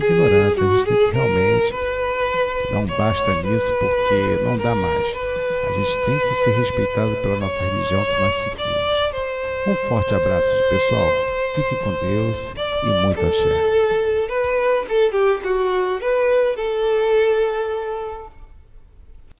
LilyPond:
\new Staff \with { instrumentName = "violin" } { \time 4/4 \tempo 4 = 105 gis'4 fis'8 gis'8 ais'4 b'4~ | b'4 cis''4 b'2 | ais'4 b'2.~ | b'4 cis''2 d''4 |
c''1~ | c''2 d''4 a'4~ | a'4 b'4 a'8 g'8 fis'4 | b'4 a'2. | }